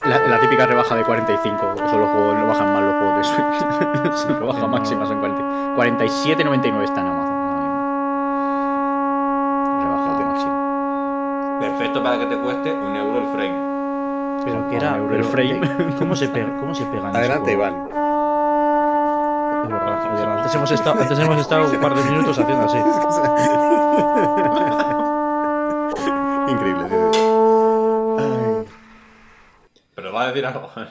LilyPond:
\new Staff \with { instrumentName = "trombone" } { \time 4/4 \tempo 4 = 67 a'4 e'4 d'2~ | d'4 cis'2.~ | cis'1~ | cis'1~ |
cis'1 | d'2 e'2 | cis'4 d'2.~ | d'4 cis'4 a2 | }